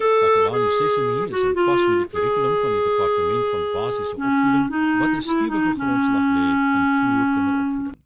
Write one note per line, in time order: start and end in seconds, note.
0.00 0.50 A4
0.50 1.29 G#4
1.30 1.53 F#4
1.53 2.06 F4
2.12 4.17 G#4
4.17 4.69 C#4
4.69 5.21 D#4
5.25 5.48 E4
5.48 5.74 D#4
5.76 7.94 C#4